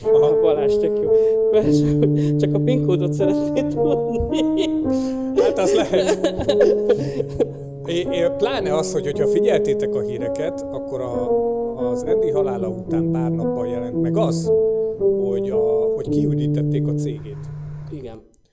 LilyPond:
\new Staff \with { instrumentName = "tuba" } { \time 4/4 \tempo 4 = 112 a4 gis4 a4 d4~ | d2 d'4 ais4 | dis'4 c'4 cis'4 fis4 | gis4 cis2 cis'4 |
fis4 gis2 cis'4~ | cis'8. b16 ais4 b8 a8 g8 fis8 | e4 b4 e4 a4 | g4 a4 d2 | }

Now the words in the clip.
Aha. A Balázs tök jó. Persze, csak a PIN kódot szeretné tudni. Hát az lehet. É, é, pláne az, hogy hogyha figyeltétek a híreket, akkor a, az Andy halála után pár nappal jelent meg az, hogy, a, hogy kiürítették a cégét. Igen.